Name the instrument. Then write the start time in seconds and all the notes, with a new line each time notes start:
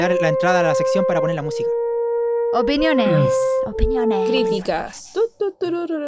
horn
0.00 C5
1.41 A#4
2.76 C5
3.71 A4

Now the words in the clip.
dar la entrada a la sección para poner la música. Opiniones, opiniones. Críticas.